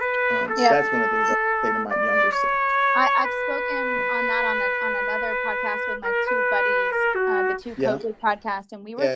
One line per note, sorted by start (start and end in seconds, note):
0.00 0.46 B4
0.49 1.87 A4
1.89 2.32 D5
2.32 3.23 C#5
3.23 6.00 B4
6.03 6.26 A#4
6.26 6.92 B4
6.92 7.15 A#4
7.15 7.61 F#4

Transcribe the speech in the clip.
um, yep. that's one of the things I would say to my younger self. I, I've spoken on that on a, on another podcast with my two buddies, uh, the two coaches yeah. podcast, and we were yeah.